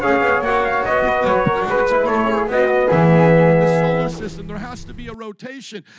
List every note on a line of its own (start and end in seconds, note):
0.00 0.20 C#4
0.00 0.44 G#4
0.00 1.03 C#5
0.00 0.42 F5
0.20 0.41 B3
0.41 0.82 A#3
0.41 1.89 F#4
0.41 0.64 F#5
0.64 0.84 F5
0.85 1.24 B3
0.85 1.26 D#5
1.06 1.45 B4
1.24 1.65 F#3
1.24 1.67 C#5
1.45 1.66 A#4
1.66 2.07 G#3
1.66 2.07 B4
1.66 2.05 B4
1.89 2.49 E4
2.05 2.47 A3
2.05 2.27 A4
2.05 2.47 C#5
2.29 2.49 G#4
2.47 2.88 B3
2.47 4.14 B3
2.47 2.87 F#4
2.47 2.90 D#5
2.87 4.14 E3
2.87 4.10 G#4
2.87 4.14 E5